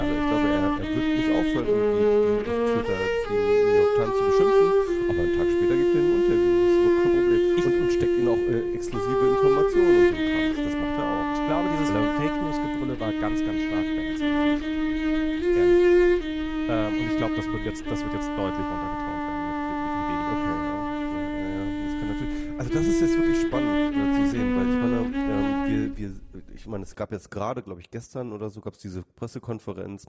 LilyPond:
\new Staff \with { instrumentName = "viola" } { \time 4/4 \tempo 4 = 74 d'4 dis'4 gis4 ais8 ais'8 | gis'4 g'4 f'2~ | f'2. g'4 | f'8 dis'8 d'2. |
dis'4. d'8 dis'4 f'4 | dis'2 d'2~ | d'1 | e'4 d'8 cis'8 b4 cis'4 | }